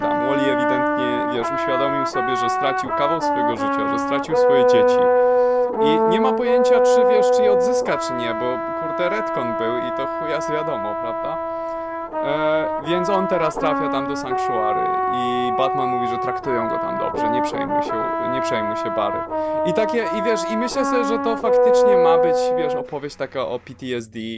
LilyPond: \new Staff \with { instrumentName = "trombone" } { \time 4/4 \tempo 4 = 84 d'2 e'4 fis'4 | e'8 d'8 cis'4 b2 | a4 b2 e'4~ | e'1~ |
e'4 dis'4 e'4 cis'4 | fis'2. e'4 | d'8 cis'16 d'16 e'2 dis'4 | e'4 cis'4 b2 | }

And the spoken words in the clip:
tam. Wally ewidentnie, wiesz, uświadomił sobie, że stracił kawał swojego życia, że stracił swoje dzieci. I nie ma pojęcia, czy wiesz, czy je odzyska, czy nie, bo kurde, Redcon był i to chuja wiadomo, prawda? E, więc on teraz trafia tam do Sanctuary i Batman mówi, że traktują go tam dobrze, nie przejmuj się, nie przejmuj się Bary. I takie, i wiesz, i myślę sobie, że to faktycznie ma być, wiesz, opowieść taka o PTSD,